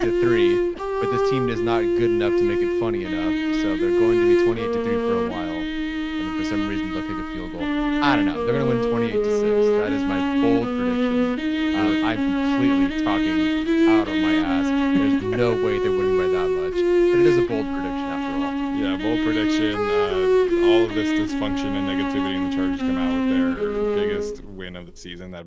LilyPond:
\new Staff \with { instrumentName = "viola" } { \time 4/4 \tempo 4 = 79 f'4 g'4 f'2 | dis'4 f'4 ais4 dis'4~ | dis'2 d'4 ais4 | gis4 cis'4 b4 dis'4 |
cis'4 dis'4 e'8 dis'8 cis'4 | fis'2 f'4 cis'4~ | cis'4 dis'4 gis'8 fis'8 f'8 dis'8 | cis'2 c'4 gis4 | }